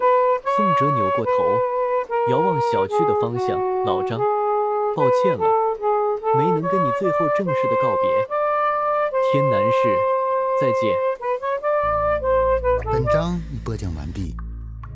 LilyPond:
\new Staff \with { instrumentName = "saxophone" } { \time 4/4 \tempo 4 = 145 b'4 cis''2 b'4~ | b'4 ais'2 gis'4 | fis'2 gis'2 | b'4 a'4 gis'4 a'4 |
cis''4 d''4 c''2 | d''2 c''2~ | c''2. b'8 cis''8 | d''4. c''4 b'8 a'8 d''8 | }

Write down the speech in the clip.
宋哲扭过头。遥望小区的方向，老张，抱歉了，没能跟你最后正式的告别。天南市，再见。本章已播讲完毕，